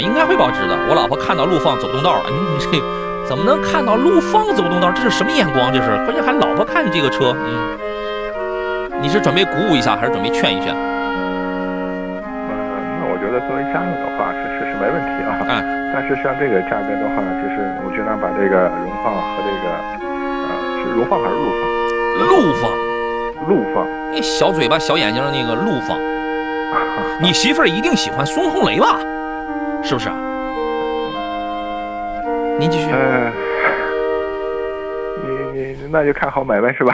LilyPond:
<<
  \new Staff \with { instrumentName = "flute" } { \time 4/4 \tempo 4 = 54 c''8 d''8 dis''4 d''2 | c''4 dis''8 d''8 c''8 cis''8 dis''4 | f''2 dis''2 | f''2.~ f''8 fis''8 |
gis''2. ais''4~ | ais''4 g''2.~ | g''1 | f''2 dis''2 | }
  \new Staff \with { instrumentName = "oboe" } { \time 4/4 g'4 c''2 b'4 | g'2 gis'8 ais'8 c''8 ais'8 | gis'4 ais'2 gis'4~ | gis'1~ |
gis'4 c''4 cis''4 d''4~ | d''4 ais'2.~ | ais'2. c''4~ | c''4 ais'2. | }
  \new Staff \with { instrumentName = "clarinet" } { \time 4/4 dis'8 f'8 g'4 gis'4 g'8 f'8 | dis'4 c'8 d'8 dis'4 gis'8 fis'8 | f'8 dis'8 cis'2 c'4 | cis'1 |
dis'2 f'2~ | f'4 dis'2.~ | dis'1~ | dis'4 d'4 g'2 | }
  \new Staff \with { instrumentName = "bassoon" } { \time 4/4 c4 c'4 f4 g4 | c4 c'8 ais8 gis2 | cis'8 c'8 ais8 gis8 fis4 gis4 | cis2. cis'4 |
c'4 gis4 cis'8 c'8 ais4~ | ais4 dis2.~ | dis4 dis'4. d'8 c'8 ais8 | gis4 ais4 dis2 | }
>>